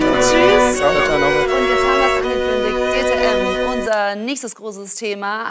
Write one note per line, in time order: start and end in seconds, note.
0.00 0.74 B3
0.00 3.87 F#4
0.00 0.73 B4
0.00 0.74 D5
0.73 2.23 A#3
0.73 1.10 C#5
0.73 1.47 F#5
1.11 1.48 B4
1.47 2.22 C#5
1.47 2.21 E5
2.22 3.87 B3
2.22 3.87 B4
2.22 3.87 D#5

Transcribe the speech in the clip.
Ciao, Tschüss. Ciao. Ciao, ciao, Norbert. Und jetzt haben wir es angekündigt, DTM, unser nächstes großes Thema.